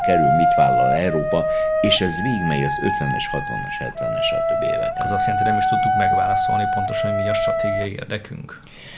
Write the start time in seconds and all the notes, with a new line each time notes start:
0.00 F5
1.01 D#5
1.95 G#5
3.94 E5
4.91 F#5
6.87 E5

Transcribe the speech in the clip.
kerül, mit vállal Európa, és ez végigmegy az 50-es, 60-as, 70-es, stb. éveken. Az azt jelenti, nem is tudtuk megválaszolni pontosan, hogy mi a stratégiai érdekünk.